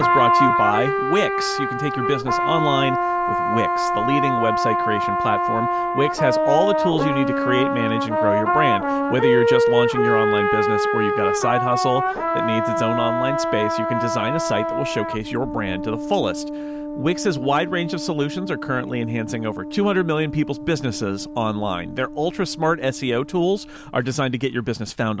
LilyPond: \new Staff \with { instrumentName = "trombone" } { \time 4/4 \tempo 4 = 80 f'4 g'2 f'4~ | f'1~ | f'16 dis'4 cis'4. dis'8 f'8 cis'16~ | cis'16 ais'4 gis'2 fis'8.~ |
fis'16 e'2.~ e'8.~ | e'16 d'2.~ d'8.~ | d'1~ | d'1 | }